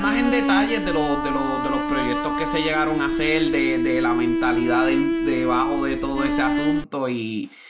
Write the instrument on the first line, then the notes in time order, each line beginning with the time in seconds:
viola
0.00 C#4
0.67 D4
2.73 E4
6.14 D4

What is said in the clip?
más en detalles de, los, de, los, de los proyectos que se llegaron a hacer, de, de la mentalidad de, debajo de todo ese asunto y,